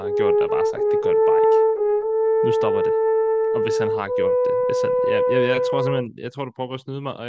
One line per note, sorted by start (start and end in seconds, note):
0.00 0.48 G#4
0.48 0.73 A4
0.76 1.01 G#4
1.01 1.76 A4
1.76 2.01 G#4
2.01 4.04 A4
4.06 6.06 B4